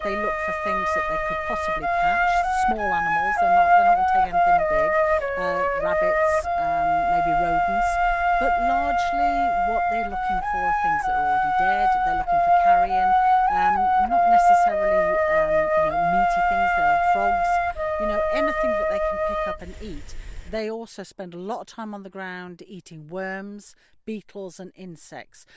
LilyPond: \new Staff \with { instrumentName = "flute" } { \time 4/4 \tempo 4 = 98 dis''2. f''4 | fis''8 gis''4 f''4 fis''8 f''8 dis''8~ | dis''8 cis''4 dis''4 f''4.~ | f''1~ |
f''8 fis''8 gis''4 fis''2 | f''4 fis''4 gis''8 fis''8 f''4 | dis''2 f''2~ | f''4 dis''2. | }